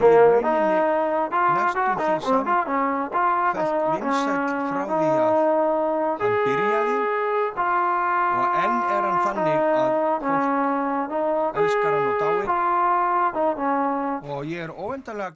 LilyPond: \new Staff \with { instrumentName = "trombone" } { \time 4/4 \tempo 4 = 135 ais4 dis'2 f'4 | fis'8 dis'8 c'8 f'8 cis'4 f'4 | dis'4 cis'2 dis'4~ | dis'2 gis'2~ |
gis'4 f'2.~ | f'4 dis'2 cis'4~ | cis'4 dis'4 gis'2 | f'2 dis'8 cis'4. | }